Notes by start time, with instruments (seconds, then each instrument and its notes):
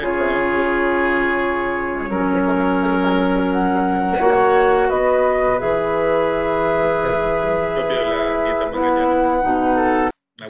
0.00 bassoon C#3, clarinet F4, oboe G#4, flute C#5
2.10 bassoon F#3, clarinet C#4, oboe A#4
3.51 flute F#5
4.19 bassoon A#3, clarinet F#4, oboe C#5
4.89 bassoon B3, oboe B4, flute D#5
5.58 bassoon E3, clarinet G#4, flute E5
7.99 bassoon E4
8.72 bassoon B3, clarinet E4, flute F#5
9.41 bassoon B2, clarinet D#4
9.75 oboe A4